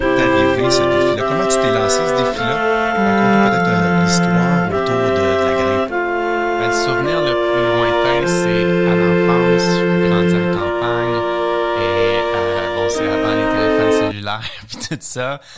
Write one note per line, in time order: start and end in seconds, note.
0.00 1.18 C3
0.00 0.55 E4
0.00 1.16 G4
0.00 0.58 C5
0.59 1.16 F4
0.59 1.17 D5
1.16 1.74 C4
1.16 2.34 G4
1.16 7.63 C5
1.16 2.35 E5
1.74 2.33 B3
2.35 2.95 A3
2.35 4.69 A4
2.35 4.70 F5
2.96 3.51 G3
3.51 4.69 F3
4.69 5.87 C4
4.69 5.87 G4
4.69 5.88 E5
5.87 7.05 A3
5.87 12.95 F4
5.87 7.04 F5
7.04 8.23 A#3
7.04 8.21 D5
7.63 8.22 A#4
8.21 10.58 F3
8.21 10.59 A4
8.21 10.56 C5
10.59 12.94 A#3
10.59 13.53 A#4
10.59 12.93 D5
12.93 14.11 C4
12.93 14.11 D#4
12.93 14.11 D#5
13.55 14.11 A4